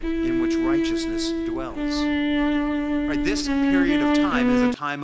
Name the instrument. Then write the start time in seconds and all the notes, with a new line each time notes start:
viola
0.02 E4
1.74 D4
3.45 C#4
3.87 D4
4.32 B3